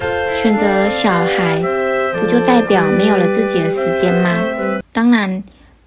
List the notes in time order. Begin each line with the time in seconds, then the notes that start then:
0.00 F4 A4 C5 F5
0.27 E4
0.53 D4 D5
0.80 C4
1.07 B3 G4
1.61 C4 C5 E5
2.13 F3 A4 D5
2.68 G3 G4 B4
3.74 C4 C5 E5
4.02 B3
4.29 A3 C4
4.56 G3 B4